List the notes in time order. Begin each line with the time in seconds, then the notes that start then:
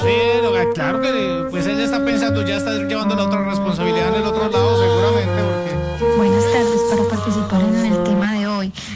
0.00 A#3
0.78 C4
1.52 C#4
3.01 G3
3.78 A3
4.50 A#3
5.22 F3
5.99 A#3
7.11 G#3
7.50 F#3
7.87 F3